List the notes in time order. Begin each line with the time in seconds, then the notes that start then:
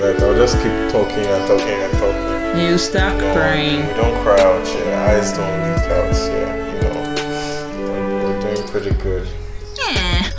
0.00 D4 F#4 A4 F#5
0.46 C#4 E4
0.94 B3 D4 B4
1.92 C#4 E4 E5
2.42 A4
2.89 D4 F#5
3.38 C#4
3.85 B3 B4
4.31 A3
4.84 G3 E5
5.34 E3
5.79 A3 C#4 A4
6.74 D3 D4 F#5
7.70 G3 G4 B4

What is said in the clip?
Like, I'll just keep talking and talking and talking. You start No, crying. we don't cry out here. Eyes don't leak out here. You know, we're, we're doing pretty good. Eh,